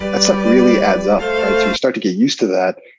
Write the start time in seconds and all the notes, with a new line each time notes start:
0.00 G3 G4 B4 D5
1.18 A3 A4 C5 F5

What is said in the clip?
That stuff really adds up right? So you start to get used to that